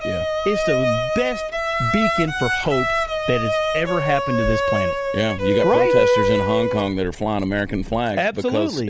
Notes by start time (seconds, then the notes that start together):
0.00 D#5
1.51 E5
2.27 F#5
2.71 E5
3.07 D#5
3.85 C#5
5.38 B4